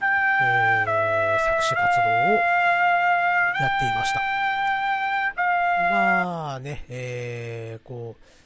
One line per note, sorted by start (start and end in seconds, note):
0.00 0.86 G5
0.86 1.75 E5
1.75 3.53 F5
3.53 5.32 G5
5.36 6.24 F5